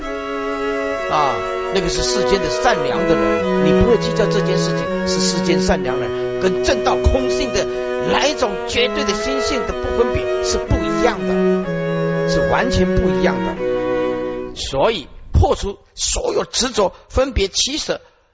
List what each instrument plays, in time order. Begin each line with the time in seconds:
0.00 cello C#4, viola G#4, violin C#5 E5
0.98 cello A#3, viola F#4
1.95 cello B3, violin B4 D#5
2.41 cello A#3
2.92 cello G#3, viola E4, violin E5
3.40 cello F#3, viola F#4, violin D#5
3.88 cello E3, viola G#4, violin C#5
4.85 cello F#3, viola F#4, violin A#4
5.83 cello B2, violin B4 D#5
7.74 cello B3
8.24 cello A#3
8.72 cello G#3, viola G#4, violin E5
9.22 cello A#3
9.68 cello B3, viola F#4, violin D#5
10.18 cello A#3
10.66 cello G#3, viola E4, violin E5
11.14 cello F#3, viola F#4, violin D#5
11.62 cello E3, viola G#4, violin C#5
12.59 cello F#3, viola F#4
13.07 violin A#4
13.33 viola E4
13.56 cello B2, viola D#4, violin F#4 B4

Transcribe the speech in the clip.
啊，那个是世间的善良的人，你不会计较这件事情是世间善良人跟正道空性的哪一种绝对的心性的不分别是不一样的，是完全不一样的。所以破除所有执着、分别、起舍、